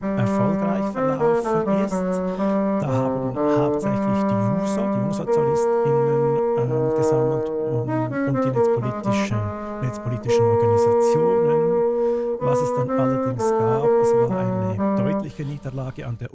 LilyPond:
\new Staff \with { instrumentName = "bassoon" } { \time 4/4 \tempo 4 = 126 g2 c'8 ais8 a8 g8 | fis4 g4 c4 d4 | g2. ais4~ | ais2 dis2~ |
dis8 dis'8 cis'8 c'8 ais8 gis8 g8 gis8~ | gis4. ais2~ ais8~ | ais2 b4 c'4 | a4 ais4 fis4 g4 | }